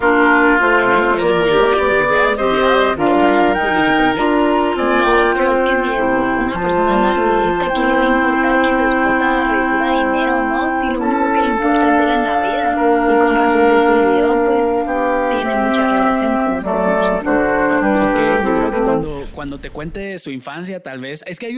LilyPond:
<<
  \new Staff \with { instrumentName = "flute" } { \time 4/4 \tempo 4 = 101 ais'4 c''4 d''2 | dis''4 f''4 g''4 ais''4 | gis''8 g''2~ g''8 a''4~ | a''4 g''2.~ |
g''2~ g''8 a''4 f''8~ | f''1~ | f''2 e''2 | d''4 c''4 b'4 a'8 b'16 c''16 | }
  \new Staff \with { instrumentName = "oboe" } { \time 4/4 f'2 ais'4 d''4 | c''4 ais'2. | d''4 c''2.~ | c''1~ |
c''2~ c''8 a'4.~ | a'4. ais'2~ ais'8~ | ais'4 g'2. | a'4 fis'4 g'2 | }
  \new Staff \with { instrumentName = "clarinet" } { \time 4/4 d'4 f'4. g'4 gis'8 | g'4 f'4 dis'4 f'4~ | f'2 e'4 f'4~ | f'4 e'2.~ |
e'2.~ e'8 d'8~ | d'1~ | d'2 c'2 | a4 d'2 e'8 c'8 | }
  \new Staff \with { instrumentName = "bassoon" } { \time 4/4 ais4 a4 ais4 b4 | c'4 d'4 dis'4 d'4 | c'8 ais8 c'4 c4 f8 g8 | a8 f8 c'2.~ |
c'2~ c'8 cis'4 d'8~ | d'4. ais2~ ais8~ | ais4 b4 c'2 | fis4 d4 g8 a8 c'8 a8 | }
>>